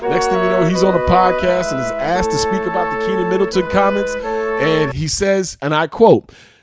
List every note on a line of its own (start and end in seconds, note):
0.00 0.71 A#3
0.00 1.41 F#4
0.00 0.72 C#5
0.00 0.34 F#5
0.34 0.69 E5
0.70 1.41 B3
0.70 2.13 B4
0.70 1.39 D#5
1.39 2.11 G#3
1.39 4.92 E4
1.39 2.09 E5
2.12 3.52 A3
2.12 3.52 A4
2.12 3.54 C#5
3.52 4.21 G#3
3.52 4.22 B4
3.52 4.23 B4
4.21 4.91 A3
4.21 4.92 A4
4.21 4.92 C#5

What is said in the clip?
Next thing you know he's on a podcast and is asked to speak about the Keynan Middleton comments. And he says and i quote